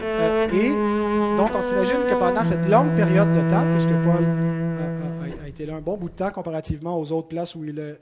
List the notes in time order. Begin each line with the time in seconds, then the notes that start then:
0.00 A3
0.50 G#3
1.48 B3
2.39 E3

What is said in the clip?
et donc, on s'imagine que pendant cette longue période de temps, puisque Paul a, été là un bon bout de temps comparativement aux autres places où il a,